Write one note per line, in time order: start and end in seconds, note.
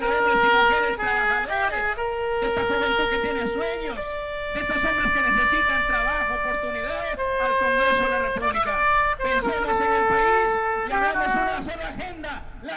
0.00 0.97 A#4
0.97 1.47 G#4
1.49 1.71 G4
1.71 1.95 G#4
1.97 3.95 A#4
3.96 7.17 D5
7.17 8.40 C5
8.40 8.53 D5
8.54 8.66 E5
8.66 9.15 D5
9.18 9.42 C5
9.42 9.66 A#4
9.66 10.90 A4
10.90 11.13 G4
11.13 11.63 F#4